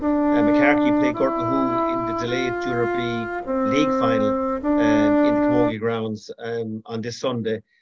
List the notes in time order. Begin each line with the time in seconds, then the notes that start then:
0.00 D4
1.13 E4
2.27 F4
3.45 C4
4.62 D4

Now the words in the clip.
uh, Moycarkey played Gortnahoe in the delayed Junior B league final um, in the Camogie grounds um, on this Sunday.